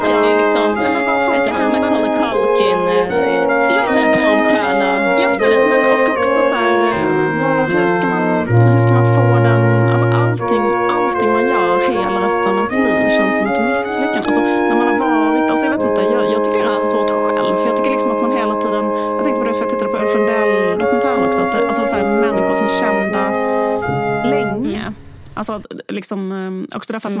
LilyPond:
<<
  \new Staff \with { instrumentName = "trumpet" } { \time 4/4 \tempo 4 = 78 c''4 f''4 gis''2 | fis''8 f''8 dis''4 f''4 dis''4 | cis''4 c''2 ais'4~ | ais'4. cis''4 c''4 cis''8~ |
cis''8 dis''4 f''8 fis''8 gis''4 g''8~ | g''8 gis''2.~ gis''8~ | gis''2 dis''4 f''4~ | f''4 dis''2 f''4 | }
  \new Staff \with { instrumentName = "saxophone" } { \time 4/4 gis'2. c''4 | ais'4. gis'4 ais'8 c''4~ | c''8 ais'4. a'4 f'4~ | f'4. ais'4 c''4 ais'8~ |
ais'8 gis'2 ais'4.~ | ais'8 c''2.~ c''8~ | c''2. cis''4~ | cis''8 gis'8 ais'4 gis'2 | }
  \new Staff \with { instrumentName = "horn" } { \time 4/4 dis'4 cis'4 dis'4 gis'4 | cis'4 dis'4 cis'4 c'4 | cis'8 f'8 fis'8 c'8 f'8 dis'8 cis'4~ | cis'4. f'2~ f'8~ |
f'8 dis'4 cis'8 dis'8 f'4 dis'8~ | dis'1~ | dis'2 gis'2 | cis'2 c'4 gis4 | }
  \new Staff \with { instrumentName = "tuba" } { \time 4/4 gis4 cis'4 c'4 ais8 gis8 | ais4 c'4 cis'4 a4 | ais4 dis4 f4 ais,4~ | ais,4. ais4 a4 ais8~ |
ais8 c'4 cis'4 d'4 dis'8~ | dis'8 gis2.~ gis8~ | gis2. cis'8 c'8 | ais8 gis8 fis4 gis4 cis4 | }
>>